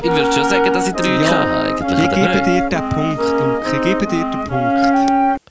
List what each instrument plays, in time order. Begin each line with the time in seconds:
0.00 bassoon A#3, clarinet C#4, oboe A#4, flute F#5
0.91 bassoon C4, clarinet D#4, oboe G#4, flute D#5
1.79 clarinet C#4, bassoon C#4, flute F5
2.71 bassoon G#3, clarinet C4, flute D#5
3.14 bassoon A#3, clarinet C#4
3.60 bassoon C4, clarinet D#4
4.04 bassoon G#3, clarinet C4
4.45 clarinet C#4, bassoon C#4, flute F5
4.92 flute G5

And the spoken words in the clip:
ich würde schon sagen, dass ich drei Ja, hatte, eigentlich, ich gebe nicht? dir den Punkt, Luke. Ich gebe dir den Punkt.